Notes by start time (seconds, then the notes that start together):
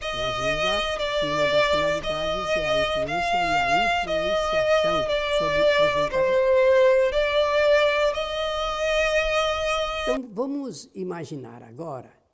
0.01 D#5
0.98 D5
2.03 D#5
3.07 F5
4.06 D#5
5.08 D5
6.11 C5
7.12 D5
8.14 D#5